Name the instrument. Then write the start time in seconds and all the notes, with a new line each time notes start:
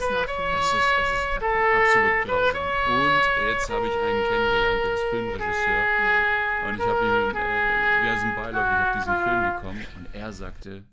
oboe
0.00 B4
0.27 C#5
1.40 A4
2.27 B4
2.53 C#5
3.68 A#4
5.39 G#4
6.78 A#4
7.34 G#4
8.52 F#4
9.05 F4